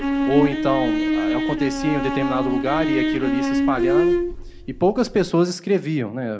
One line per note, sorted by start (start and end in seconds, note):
0.00 0.51 C#4
0.51 1.57 D#4
1.57 2.64 C#4
2.65 3.19 D#4
3.20 3.74 C#4
3.77 4.31 F4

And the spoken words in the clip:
ou então acontecia em um determinado lugar e aquilo ali se espalhando. E poucas pessoas escreviam, né?